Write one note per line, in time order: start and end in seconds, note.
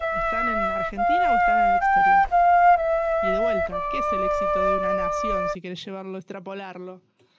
0.00 0.92 E5
0.97 1.80 F5
1.80 2.26 G5
2.31 2.77 F5
2.77 3.69 E5
3.70 5.55 D5